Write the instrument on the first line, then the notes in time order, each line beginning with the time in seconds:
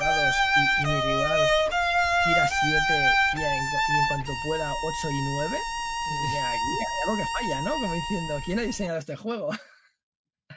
violin
0.00 G5
0.84 D#5
1.71 F5
2.50 G5
3.36 A5
4.25 A#5